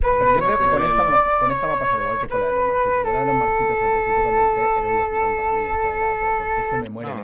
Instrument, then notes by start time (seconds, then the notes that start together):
flute
0.02 B4
0.40 C#5
0.77 D5
1.49 C#5
2.30 B4
3.04 A4